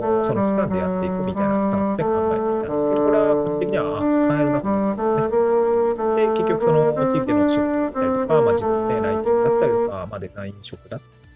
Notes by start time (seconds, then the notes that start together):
0.00 A3
0.34 G3
0.69 F#3
1.34 G3
1.98 A3
2.67 D3
3.97 D4
4.62 G3
4.96 A3
5.30 A#3
5.96 A3
6.59 A#3
6.95 C4
7.25 D4
7.94 C4
8.27 A#3
8.60 A3
9.23 A#3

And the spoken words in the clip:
その期間でやっていくみたいなスタンスで考えていたんですけど、これは個人的には、あ、使えるなと思ったんですね。で、結局その地域でのお仕事だったりとか、まあ自分もね、ライティングだったりとか、まあデザイン職だったり